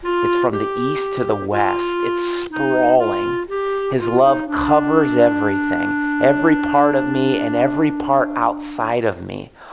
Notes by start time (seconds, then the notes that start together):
0.02 F4
0.50 G4
1.50 F4
2.49 D#4
2.97 F4
3.47 G4
3.97 F4
4.22 D#4
4.46 D4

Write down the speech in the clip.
it's from the east to the west, it's sprawling. His love covers everything, every part of me and every part outside of me.